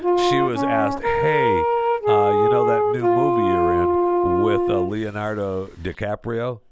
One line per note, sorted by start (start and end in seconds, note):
0.00 0.49 F4
0.50 0.99 C#4
1.02 2.00 A#4
2.00 2.97 G#4
2.97 4.94 F4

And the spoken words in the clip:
She was asked, "Hey, uh, you know that new movie you're in with uh, Leonardo DiCaprio?